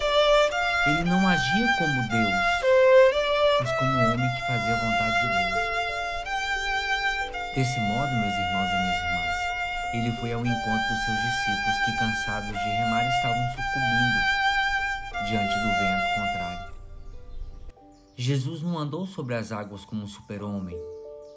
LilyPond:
\new Staff \with { instrumentName = "violin" } { \time 4/4 \tempo 4 = 115 d''4 f''4 g''2 | f''4 c''4 d''4 e''4 | f''1 | g''2 f''2~ |
f''1 | g''1 | f''2 g''2~ | g''4 f''2. | }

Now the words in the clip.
Ele não agia como Deus, mas como um homem que fazia a vontade de Deus. Desse modo, meus irmãos e minhas irmãs, ele foi ao encontro dos seus discípulos que, cansados de remar, estavam sucumbindo diante do vento contrário. Jesus não andou sobre as águas como um super-homem,